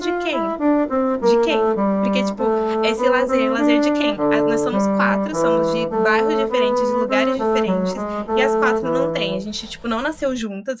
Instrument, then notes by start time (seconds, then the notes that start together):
bassoon
0.00 F4
0.31 E4
0.58 D4
0.89 C4
1.21 A#3
1.48 A3
1.75 G3
2.38 A3
2.96 B3
3.27 C4
3.57 D4
4.16 D3
4.71 G3
5.31 E3
5.90 A3
6.49 B3
7.08 C4
7.38 A3
7.66 F#3
7.95 G#3
8.26 A3
8.81 E3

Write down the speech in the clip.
de quem? De quem? Porque, tipo, esse lazer, lazer de quem? Nós somos quatro, somos de bairros diferentes, de lugares diferentes, e as quatro não tem. A gente, tipo, não nasceu juntas,